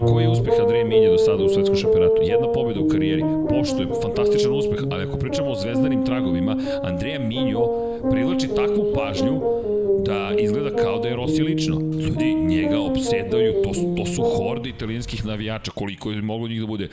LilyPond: \new Staff \with { instrumentName = "tuba" } { \time 4/4 \tempo 4 = 131 ais,4 ais4 a4 g4 | a4 ais4 dis4 dis'8 d'8 | c'8 ais8 gis4. cis4 cis'8~ | cis'8 c'2 cis'4. |
c'8 ais4 c'4 gis4 cis'8 | c'8 ais8 gis8 g4 gis4 ais8~ | ais8 dis2 dis'4 d'8 | c'8 ais8 a8 g8 f4 ais4 | }